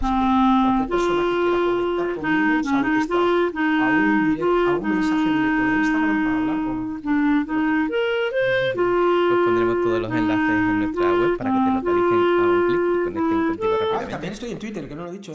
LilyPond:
\new Staff \with { instrumentName = "clarinet" } { \time 4/4 \tempo 4 = 137 c'2 f'2~ | f'4 dis'4 cis'8 dis'8 f'4 | dis'2 f'4 dis'4~ | dis'1 |
d'4 dis'4 ais'4 c''4 | f'2. dis'4~ | dis'4 f'4 c'4 f'4~ | f'2 e'4 a'4 | }